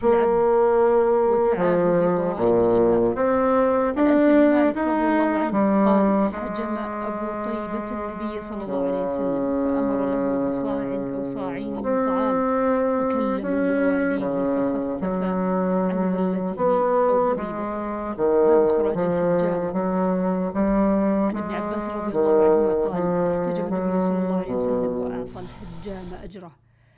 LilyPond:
\new Staff \with { instrumentName = "bassoon" } { \time 4/4 \tempo 4 = 76 ais2 f4 ais,4 | c'4 d'4 dis'4 g4 | gis2. cis4~ | cis2. c'4~ |
c'4 cis'4 cis4 fis4~ | fis4 b4 gis4 dis4 | f4 fis4 g4 gis4 | dis4 f4 fis4 b,4 | }